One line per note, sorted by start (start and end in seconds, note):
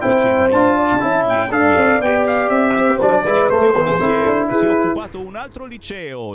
0.00 0.52 C4
0.00 0.50 E4
0.00 0.77 C5
0.00 0.50 G5
0.51 1.01 D4
0.51 0.99 F4
0.51 1.25 A5
0.77 1.00 D5
0.99 1.50 C#4
0.99 1.49 E4
0.99 1.50 E5
1.28 1.52 G5
1.50 1.74 D4
1.50 2.00 A4
1.50 2.75 D5
1.50 2.01 F5
1.76 2.00 C4
2.00 2.49 B3
2.00 3.00 G4
2.00 2.26 G5
2.27 2.49 F5
2.49 2.98 C4
2.49 2.99 E5
2.77 3.23 C5
3.00 3.25 F#3
3.00 3.25 D4
3.00 3.49 D5
3.23 3.50 G#3
3.23 3.50 E4
3.23 3.73 B4
3.49 3.74 A3
3.49 4.48 C5
3.74 3.99 E3
3.74 3.99 B3
3.74 3.86 A4
3.87 4.00 G#4
3.99 4.25 C4
3.99 4.98 E4
3.99 4.50 A4
4.26 4.50 D4
4.49 4.99 E4
4.49 4.99 G#4
4.49 4.98 B4